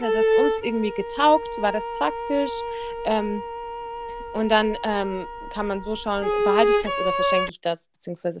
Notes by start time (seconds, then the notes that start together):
0.00 A4
0.61 A#4
6.22 G#4
6.86 C#5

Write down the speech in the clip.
Hat das uns irgendwie getaugt? War das praktisch? Ähm, und dann ähm, kann man so schauen, behalte ich das oder verschenke ich das, beziehungsweise